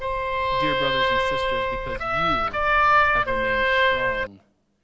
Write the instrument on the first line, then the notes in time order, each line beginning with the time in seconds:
oboe
0.00 C5
1.99 E5
2.52 D5
3.26 C5